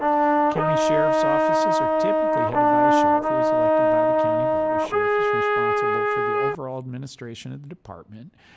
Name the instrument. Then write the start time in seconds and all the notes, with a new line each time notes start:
trombone
0.00 D4
0.57 D#4
2.54 D4
3.22 D#4
4.91 G#4